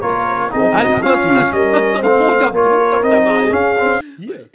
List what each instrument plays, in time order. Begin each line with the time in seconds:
0.00 tuba A#3, trombone F4, horn A#4, trumpet C#5
0.49 tuba C4, trombone D#4, horn G#4, trumpet D#5
0.82 horn F#4
1.01 tuba C#4, trombone C#4, horn F4, trumpet F5
1.52 tuba G3, horn A#4, trumpet D#5
1.99 tuba A3, trombone C4, horn C5, trumpet F5
2.51 tuba A#3, trombone F4, horn A#4, trumpet C#5
3.02 tuba C4, trombone D#4, trumpet D#5
3.26 horn G#4
3.49 trombone C#4, tuba C#4, trumpet F5
3.78 trombone C4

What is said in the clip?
Ey, hör mal auf, Alter, du, Angst hast zu so, machen. du hast so einen roter Punkt auf deinem Hals. Hier.